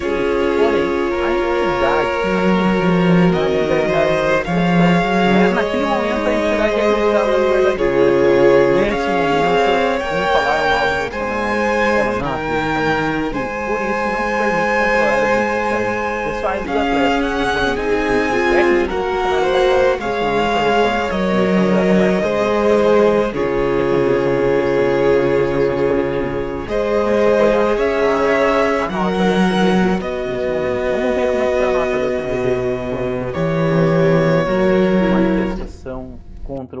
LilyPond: <<
  \new Staff \with { instrumentName = "violin" } { \time 4/4 \tempo 4 = 54 cis''2. dis''4 | f''4 dis''2 cis''4 | f''4 g''4 gis''4 g''4 | gis''2. f''8 fis''8 |
gis''4 fis''4 f''4 dis''4~ | dis''4 cis''2. | dis''4 e''4 fis''4 dis''4~ | dis''2 cis''2 | }
  \new Staff \with { instrumentName = "violin" } { \time 4/4 gis'4 ais'2~ ais'8 c''8 | cis''2 c''4 gis'4 | cis''2 c''4 ais'4 | c''2. gis'4~ |
gis'4 ais'8 c''8 cis''2 | c''4 gis'2. | c''4 cis''4 ais'4 b'4~ | b'2. ais'4 | }
  \new Staff \with { instrumentName = "viola" } { \time 4/4 f'2 fis'2 | gis'4. dis'8 gis'8 fis'8 f'4 | gis'4 ais'4 dis'2~ | dis'2. cis'4 |
dis'8 f'8 fis'4 gis'4 ais'4 | gis'4 f'2. | gis'2 ais'4 fis'4~ | fis'2 g'4 fis'8 e'8 | }
  \new Staff \with { instrumentName = "cello" } { \time 4/4 cis'4 ais4 fis8 f8 dis4 | f8 fis8 gis2 cis4 | cis'8 c'8 ais4 gis4 dis4 | gis2. cis'4 |
c'4 ais4 gis4 fis4 | gis4 cis2. | gis4 cis'4 fis4 b4~ | b4 b,4 e4 fis4 | }
>>